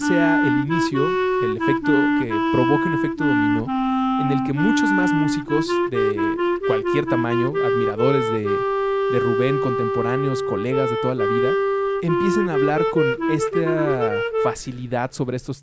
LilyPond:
\new Staff \with { instrumentName = "clarinet" } { \time 4/4 \tempo 4 = 132 d'4. e'8 fis'4. e'8 | d'4 e'2 d'4 | c'2 d'2 | e'8 f'8 g'8 e'8 f'8 g'8 f'8 e'8 |
f'8 g'4 a'4 g'4.~ | g'2.~ g'8 a'8~ | a'8 g'2 f'4 g'8 | a'8 ais'8 e'8 a'16 g'16 f'16 e'16 g'16 a'16 ais'8 a'8 | }